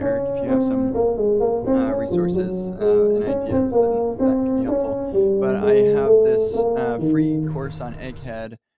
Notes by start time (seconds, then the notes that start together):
0.00 C#4
0.47 C4
0.94 A#3
1.17 G#3
1.40 A#3
1.66 C4
1.86 C#4
2.11 F3
2.33 F#3
2.79 G#3
3.26 C#4
3.51 C4
3.71 A#3
4.19 C4
4.67 C#4
5.13 G3
5.60 G#3
6.05 A3
6.53 A#3
6.98 D#3